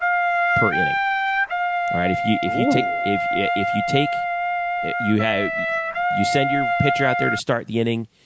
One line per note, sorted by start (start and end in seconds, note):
0.00 0.71 F5
0.71 1.45 G5
1.49 5.18 F5
5.18 5.92 E5
5.94 7.39 F5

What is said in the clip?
per inning. All right, if you if you take if if you take you have you send your pitcher out there to start the inning,